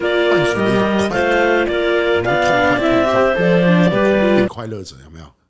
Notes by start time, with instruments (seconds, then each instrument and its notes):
0.00 cello A#3, viola F4, clarinet A#4 D5
0.53 cello G3, viola G4, clarinet D#5
1.10 cello A3, viola F4, clarinet C5 F5
1.66 cello A#3, clarinet A#4 D5
2.24 cello B3, clarinet D5 F5
2.53 viola D4
2.77 cello C4, viola E4, clarinet E5
3.04 viola G4
3.13 clarinet C5
3.35 cello F3, viola A4, clarinet D5
3.67 viola D4
3.91 cello G3, viola G4, clarinet B4
4.20 viola F4